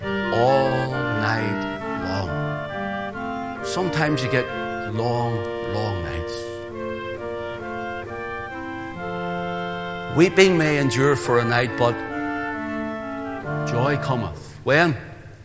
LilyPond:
<<
  \new Staff \with { instrumentName = "clarinet" } { \time 4/4 \tempo 4 = 134 d''4 cis''4 d''4 e''4~ | e''4 d''2 f''4 | d''4 dis''4 f''4 d''4~ | d''2. c''4 |
d''4 f''4 g''2 | f''2. g''4 | a''4 g''4 a''8 g''8 f''4 | e''2 d''2 | }
  \new Staff \with { instrumentName = "oboe" } { \time 4/4 ais'4 a'8 g'8 f'4 ais'4 | a'8 g'8 f'4 g'4 f'4~ | f'8 ais'8 c''2 ais'4~ | ais'2. c''4 |
ais'4 c''4 d''4 c''4~ | c''1~ | c''4 d''4 a'2~ | a'4. g'8 f'2 | }
  \new Staff \with { instrumentName = "clarinet" } { \time 4/4 g'8 f'8 e'4 d'2 | cis'4 a4 ais4 c'4 | g'8 d'8 g'4 f'2~ | f'1~ |
f'2. e'4 | a'2. g'4 | f'2 e'4 d'4~ | d'4 cis'4 a2 | }
  \new Staff \with { instrumentName = "double bass" } { \time 4/4 g4 a4 ais8 a8 g4 | a4 d4 g4 a4 | ais2 a4 ais4~ | ais2. a4 |
ais4 a4 ais4 c'4 | f2. e'4 | f'4 b4 cis'4 d'4 | a2 d2 | }
>>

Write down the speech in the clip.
all night long. Sometimes you get long, long nights. Weeping may endure for a night, but joy cometh. When?